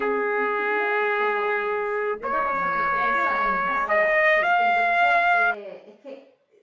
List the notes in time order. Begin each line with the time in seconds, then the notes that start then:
0.00 G#4
2.23 C#5
3.88 D#5
4.42 F5